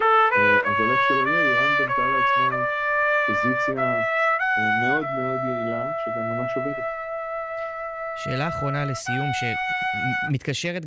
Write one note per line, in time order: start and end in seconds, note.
0.00 0.30 A4
0.30 0.61 B4
0.63 1.25 C#5
1.25 1.88 D5
1.88 2.50 C#5
2.51 3.76 D5
3.76 4.39 E5
4.39 5.00 F#5
5.00 9.05 E5
9.05 10.30 F#5